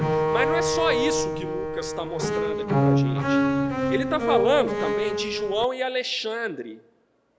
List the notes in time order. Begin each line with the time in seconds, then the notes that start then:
0.00 D#3
2.22 G#3
2.70 C#3
3.21 C#4
3.70 C4
4.18 A#3
4.66 G#3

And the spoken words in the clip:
Mas não é só isso que Lucas está mostrando aqui para a gente. Ele está falando também de João e Alexandre,